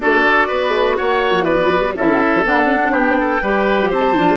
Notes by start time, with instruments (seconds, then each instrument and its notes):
0.00 bassoon D4, clarinet F#4, oboe A4, flute D5
0.47 bassoon B3, oboe B4
0.96 bassoon A#3, oboe C#5, flute F#5
1.44 bassoon B3, oboe B4, flute D5
1.94 bassoon C#4, clarinet E4, oboe A4, flute E5
2.44 clarinet D4, bassoon D4, flute F#5
2.90 bassoon B3, oboe G4, flute G5
3.20 oboe A4
3.41 bassoon G3, clarinet G4, oboe B4
3.90 bassoon C4, oboe C5, flute A5
4.16 bassoon D4, clarinet F4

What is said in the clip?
गई तो गुरु जी ने कहा लै फिर आ गई तू अंदर मैं कहा हाँ जी